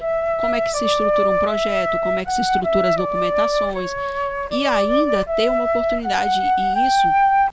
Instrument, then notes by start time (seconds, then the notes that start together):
flute
0.00 E5
0.73 D5
1.47 E5
2.25 F#5
2.63 E5
2.97 D5
3.74 C#5
4.50 D5
5.26 E5
6.02 F#5
6.74 G5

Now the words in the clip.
Como é que se estrutura um projeto, como é que se estrutura as documentações. E ainda ter uma oportunidade, e isso,